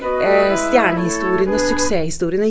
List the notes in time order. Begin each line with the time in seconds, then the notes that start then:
0.00 B3 F#4 B4 D#5
0.23 A3
0.46 G#3 E4 E5
0.95 A3 A4 C#5
1.45 B3 D4 G#4 B4